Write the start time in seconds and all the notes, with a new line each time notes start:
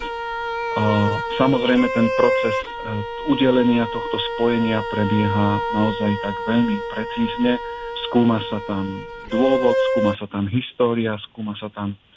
0.00 A#4
1.75 C5
2.65 A#4
9.29 C5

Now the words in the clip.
E, samozrejme ten proces e, udelenia tohto spojenia prebieha naozaj tak veľmi precízne. Skúma sa tam dôvod, skúma sa tam história, skúma sa tam